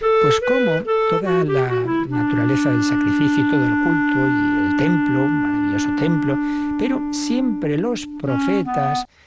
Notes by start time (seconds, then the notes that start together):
0.01 A4
0.41 B4
0.85 A4
1.23 F#4
1.46 G4
1.67 F#4
1.85 E4
2.08 D4
8.24 C#4
8.63 B3